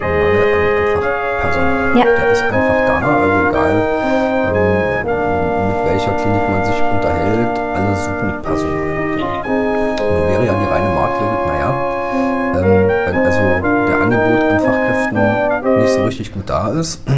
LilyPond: <<
  \new Staff \with { instrumentName = "trumpet" } { \time 4/4 \tempo 4 = 119 dis''2 f''2 | g''4 gis''4 f''4 g''4~ | g''4 gis''4 f''2~ | f''1~ |
f''8. dis''2 gis''4~ gis''16~ | gis''1~ | gis''4 f''8 g''8 gis''4 f''4 | g''4 gis''4 g''8. f''16 dis''4 | }
  \new Staff \with { instrumentName = "horn" } { \time 4/4 c''2 cis''2~ | cis''4 c''4 ais'2 | c''2 ais'2~ | ais'1~ |
ais'2~ ais'8. gis'4 c''16~ | c''8. cis''2.~ cis''16~ | cis''2 c''4 ais'4~ | ais'4 c''4 d''4 c''4 | }
  \new Staff \with { instrumentName = "trombone" } { \time 4/4 gis'1 | ais'4 dis'4 f'4 dis'4~ | dis'2 d'2~ | d'1~ |
d'8. g'4. f'8 dis'4~ dis'16~ | dis'8. f'2.~ f'16~ | f'4 ais'4 dis'4 f'4 | dis'2 d'4 g'4 | }
  \new Staff \with { instrumentName = "tuba" } { \time 4/4 gis2 cis'4 c'4 | ais4 c'4 d'4 dis'4 | c'4 gis4 ais2~ | ais1~ |
ais8. dis4 dis'8 cis'8 c'4 gis16~ | gis8. cis'2.~ cis'16 | c'4 ais4 c'4 d'4 | dis'4 c'4 b4 c'4 | }
>>